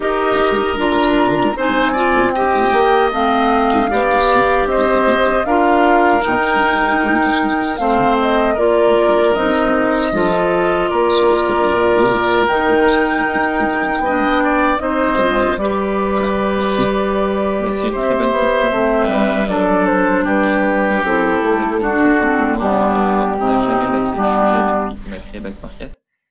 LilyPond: <<
  \new Staff \with { instrumentName = "flute" } { \time 4/4 \tempo 4 = 77 dis''4 ais''4 gis''4 g''4 | f''2 dis''4 f''4 | g''2 f''8 dis''8 d''4 | dis''2 d''2 |
g''2. dis''4 | d''2. e''4~ | e''4 d''8 c''8 b'4 a'4~ | a'4 g'2. | }
  \new Staff \with { instrumentName = "oboe" } { \time 4/4 ais'2 c''8 d''8 dis''4~ | dis''4 d''4 c''4 ais'4~ | ais'2 c''4 ais'4~ | ais'4 a'4 ais'2~ |
ais'2 dis''8 d''8 c''4 | b'2. c''4~ | c''8 b'8 a'4 g'2 | fis'4 d'4 dis'4 d'4 | }
  \new Staff \with { instrumentName = "clarinet" } { \time 4/4 g'4 f'4 dis'8 f'8 g'4 | c'4 g'2 f'4 | dis'2 c'4 f'4 | dis'4 f'2. |
dis'2 d'4 dis'8 f'8 | g'1 | c'4 d'2 e'4 | d'8 c'8 b4 c'4 b4 | }
  \new Staff \with { instrumentName = "bassoon" } { \time 4/4 dis'4 d'4 c'4. ais8 | a4 b4 c'4 d'4 | dis'2 a4 ais4 | c'4 f4 ais4 ais,4 |
dis4 dis'4 b4 c'4 | g2. c'8 b8 | a8 g8 fis4 g4 c'8 a8 | d'4 g4 c4 g4 | }
>>